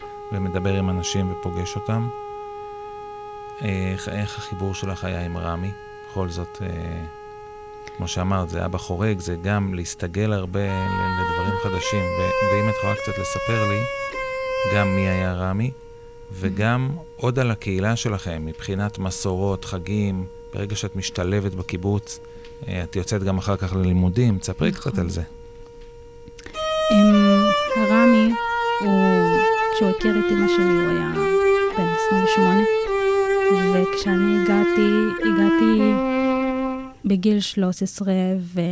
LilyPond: \new Staff \with { instrumentName = "violin" } { \time 4/4 \tempo 4 = 52 gis'1~ | gis'1~ | gis'4~ gis'16 ais'4 c''4 cis''8.~ | cis''16 c''4 ais'2~ ais'8.~ |
ais'1~ | ais'2. dis''8 d''8 | c''8 ais'8 a'4 f'4 g'8 a'8~ | a'8 g'4 f'4 e'8 c'4 | }